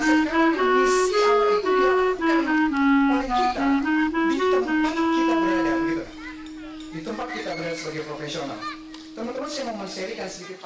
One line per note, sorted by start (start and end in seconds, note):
0.00 0.27 D#4
0.30 0.55 E4
0.55 1.09 F#4
1.09 1.62 G#4
1.62 2.17 F#4
2.18 2.44 E4
2.44 2.70 D#4
2.70 3.24 C#4
3.27 3.54 B3
3.57 3.82 C#4
3.82 4.09 D#4
4.11 4.36 E4
4.36 4.63 F#4
4.64 4.91 D#4
4.93 6.02 E4
6.02 10.38 D#4